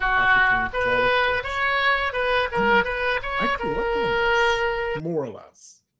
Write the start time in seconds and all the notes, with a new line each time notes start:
0.00 F#4
0.73 B4
1.43 C#5
2.12 B4
2.51 A#4
2.84 B4
3.22 C#5
3.59 A#4